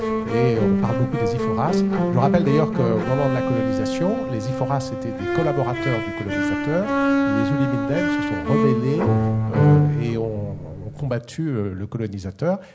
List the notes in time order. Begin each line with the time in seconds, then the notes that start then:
0.00 A3
0.28 A#3
0.57 G3
0.84 C4
1.11 A#3
1.37 A3
1.67 G3
1.96 F3
2.18 G3
2.46 A3
2.73 F3
3.02 C4
5.19 F4
5.72 E4
6.28 D4
6.83 C#4
7.92 D4
8.45 A3
9.04 A2
9.55 D3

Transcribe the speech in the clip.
et on parle beaucoup des Iforas. Je rappelle d'ailleurs qu'au moment de la colonisation, les Iforas étaient des collaborateurs du colonisateur. Les Ouli Minden se sont rebellés et ont, combattu le colonisateur.